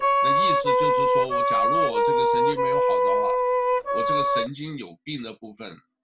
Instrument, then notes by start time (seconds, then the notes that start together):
saxophone
0.00 C#5
0.63 B4
1.28 C#5
1.91 A#4
2.54 B4
3.83 C#5